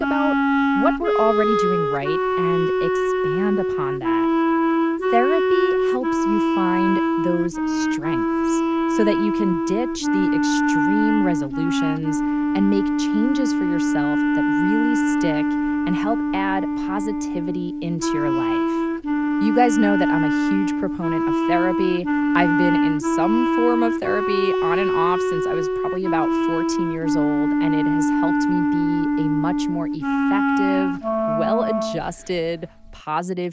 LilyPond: \new Staff \with { instrumentName = "clarinet" } { \time 4/4 \tempo 4 = 60 cis'4 gis'4 fis'2 | e'4 fis'4 e'4. dis'8 | e'2 d'4. cis'8 | d'1~ |
d'2 e'4 d'4~ | d'4 e'4 d'4 e'4 | fis'2 e'4 d'4~ | d'2 cis'4 a4 | }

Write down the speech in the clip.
about what we're already doing right and expand upon that. Therapy helps you find those strengths so that you can ditch the extreme resolutions and make changes for yourself that really stick and help add positivity into your life. You guys know that I'm a huge proponent of therapy. I've been in some form of therapy on and off since I was probably about 14 years old, and it has helped me be a much more effective, well adjusted, positive